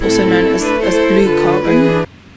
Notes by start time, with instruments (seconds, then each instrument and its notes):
0.00 cello A2, viola C4, violin E4 A4
0.41 cello A3
0.58 viola D4, violin B4
0.79 viola E4, violin A4 C5
1.22 cello D3, viola F4, violin B4
1.62 cello E3, viola E4, violin G#4
1.86 viola D4